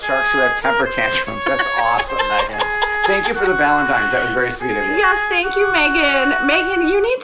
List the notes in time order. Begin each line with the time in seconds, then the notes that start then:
0.02 G#4
0.62 A#4
0.85 C5
1.25 C#5
2.07 C5
2.52 G#4
3.33 F#4
4.59 G#4
5.42 F#4